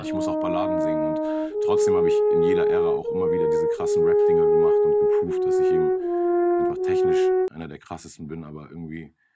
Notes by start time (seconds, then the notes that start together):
0.00 D#4
1.50 G#4
3.03 A#4
3.77 G#4
5.25 F#4
5.99 F4
6.74 F#4